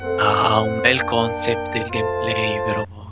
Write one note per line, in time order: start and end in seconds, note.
0.00 0.95 A3
0.00 0.95 C4
0.00 0.96 C5
0.00 0.94 F#5
0.94 1.91 A#3
0.94 1.88 D4
0.94 1.91 A#4
0.94 1.89 G5
1.88 2.85 A3
1.88 2.83 F4
1.88 2.85 C5
1.88 2.85 A5